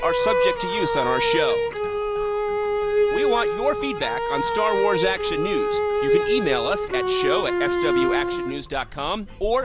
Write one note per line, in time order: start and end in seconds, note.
0.00 0.56 B4
0.56 1.71 A#4
1.73 4.01 G#4
4.01 5.16 A#4
5.16 6.89 G#4
6.90 7.46 F#4
7.46 8.61 F4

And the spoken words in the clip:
are subject to use on our show. We want your feedback on Star Wars Action News. You can email us at show at swactionnews.com or